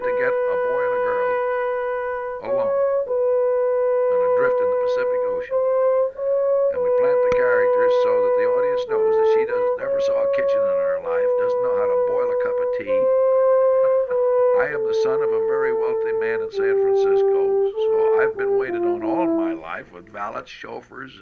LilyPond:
\new Staff \with { instrumentName = "horn" } { \time 4/4 \tempo 4 = 98 b'1 | cis''4 b'2.~ | b'4 c''4 cis''4 b'4~ | b'2~ b'8 a'4 b'8 |
cis''2 b'2~ | b'4 c''2 b'4 | a'2. g'4~ | g'4 a'4 g'8 f'8 e'4 | }